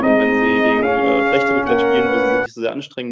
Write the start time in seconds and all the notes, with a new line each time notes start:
0.00 C4 D#4 G#4 D#5
0.80 C#4 F5
1.65 A#3 A#4 F#5
2.05 B4